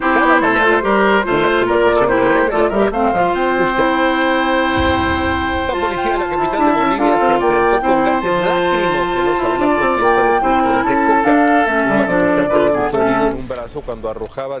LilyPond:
<<
  \new Staff \with { instrumentName = "flute" } { \time 4/4 \tempo 4 = 144 c''1 | d''4 c''4 d''8 e''8 f''4 | g''1~ | g''4.~ g''16 a''8 g''8 a''4~ a''16~ |
a''8. f''4 g''2 a''16~ | a''1 | g''2 a''4 f''4 | e''4 d''2 e''4 | }
  \new Staff \with { instrumentName = "oboe" } { \time 4/4 g'4 a'4 ais'4 c''4 | ais'8. a'16 g'4 a'8 ais'8 c''4~ | c''1~ | c''2.~ c''8. e''16~ |
e''8. a'4 d''4 c''4~ c''16~ | c''2. d''4~ | d''4 c''8 ais'8 a'2~ | a'2 b'8 gis'8 a'4 | }
  \new Staff \with { instrumentName = "clarinet" } { \time 4/4 e'4. f'8 g'4 f'4~ | f'4 e'4 f'8 g'8 c'8 f'8~ | f'4 e'2.~ | e'4.~ e'16 f'2 e'16~ |
e'8. f'2 e'4 f'16~ | f'1~ | f'4 e'2 d'4 | cis'4 d'4 f'8 b8 cis'4 | }
  \new Staff \with { instrumentName = "bassoon" } { \time 4/4 c'8 b8 a4 g4 a4 | ais2 a8 g8 a8 f8 | c'1~ | c'4.~ c'16 f'4. e'8 d'16~ |
d'16 cis'8 d'8 c'8 ais4 c'4 f16~ | f2 f'8 e'8 d'8 c'8 | ais4 c'4 cis'4 d'4 | a8 g8 f4 d4 a4 | }
>>